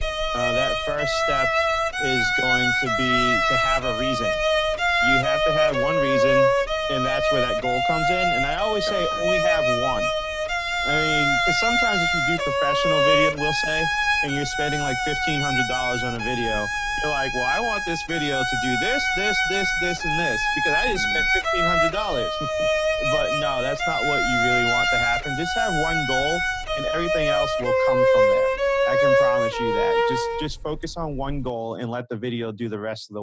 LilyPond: \new Staff \with { instrumentName = "violin" } { \time 4/4 \tempo 4 = 63 dis''4 e''4 fis''4 e''4 | dis''4 f''8 dis''8 cis''4 dis''4 | f''4 dis''2 f''4~ | f''4 cis''4 gis''4 fis''4~ |
fis''4 gis''2 fis''4~ | fis''4 gis''4 fis''8 e''8 dis''4~ | dis''4 f''4. fis''4. | dis''4 c''4 cis''4 ais'4 | }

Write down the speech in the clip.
Uh, that first step is going to be to have a reason. You have to have one reason, and that's where that goal comes in. And I always gotcha. say only have one. I mean, because sometimes if you do professional video, we'll say, and you're spending like fifteen hundred dollars on a video, you're like, "Well, I want this video to do this, this, this, this, and this because I just spent mm. fifteen hundred dollars." but no, that's not what you really want to happen. Just have one goal, and everything else will come from there. I can promise you that. Just just focus on one goal and let the video do the rest of the